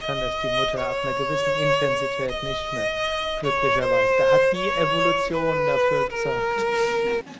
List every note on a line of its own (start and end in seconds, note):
0.00 0.76 D#5
0.76 2.28 C#5
2.29 3.42 D#5
3.43 3.80 C#5
3.80 4.54 C5
4.54 5.30 C#5
5.33 6.09 B4
6.10 7.21 A#4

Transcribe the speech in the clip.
kann, dass die Mutter ab einer gewissen Intensität nicht mehr, glücklicherweise. Da hat die Evolution dafür gesorgt.